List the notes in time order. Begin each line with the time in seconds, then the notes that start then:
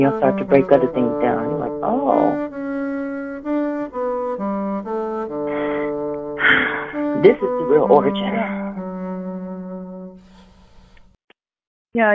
0.00 A3
0.22 G3
0.47 F#3
0.68 E3
0.91 D3
2.08 D4
2.50 C#4
3.43 D4
3.92 B3
4.37 G3
4.84 A3
5.27 D3
6.92 D4
7.37 B3
7.82 G3
8.75 F#3